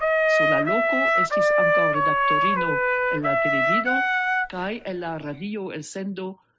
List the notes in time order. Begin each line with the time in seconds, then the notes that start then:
0.00 D#5
0.65 E5
1.30 D5
1.94 C#5
2.56 B4
3.23 E5
3.85 F#5